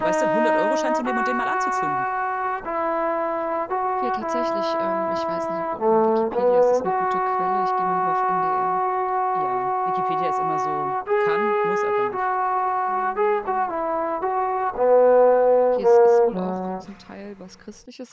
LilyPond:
\new Staff \with { instrumentName = "trombone" } { \time 4/4 \tempo 4 = 114 dis'2 fis'2~ | fis'4 e'2 fis'4 | e'2. a4 | b4 fis'2.~ |
fis'1~ | fis'4 gis'2 fis'4~ | fis'4 gis'8 fis'8 e'4 fis'4 | b2 ais4 fis4 | }